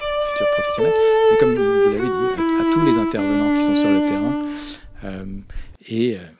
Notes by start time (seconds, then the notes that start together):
0.00 D5
0.78 A4
1.56 G4
1.98 F#4
2.37 E4
3.15 D4